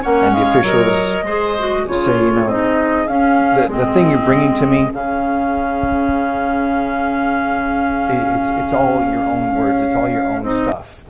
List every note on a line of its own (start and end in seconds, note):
0.00 0.31 A#3
0.00 0.61 C#4
0.00 1.24 C#5
0.00 0.33 F#5
0.31 0.61 G#3
0.31 0.64 F5
0.62 1.22 F#3
0.62 1.25 A#4
0.62 1.87 D#5
1.22 1.83 G#3
1.22 1.58 G#4
1.22 1.82 C5
1.58 1.87 F#4
1.82 2.45 C#3
1.82 2.48 F4
1.82 10.70 G#4
1.82 2.48 C#5
2.45 3.06 C4
2.45 3.08 D#4
2.45 3.07 D#5
3.07 3.67 C#4
3.07 3.68 C#4
3.07 3.68 F5
3.67 4.90 G#3
3.67 4.91 C4
3.67 4.92 D#5
4.92 9.50 C#3
4.92 10.43 C#4
4.92 10.43 F5
9.50 10.42 C#4
10.42 10.72 C4
10.42 10.72 D#4
10.42 10.72 D#5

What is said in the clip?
and the officials uh, say, You know, the, the thing you're bringing to me, it's, it's all your own words, it's all your own stuff.